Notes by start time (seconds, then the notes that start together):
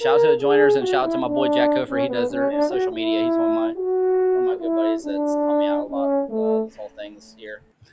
0.00 A#4
0.39 G#4
0.80 F#4
1.02 E4
1.23 D4
1.87 C#4
2.08 B3
2.30 C#4
2.51 D4
2.69 F#4
2.91 E4
3.74 F#4
4.59 E4
5.04 D4
5.88 C#4
6.28 A3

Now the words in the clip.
shout out to the joiners and shout out to my boy Jack Kofer. He does their Yeah. social media. He's one of my one of my good buddies that's helped me out a lot uh, this whole thing this year.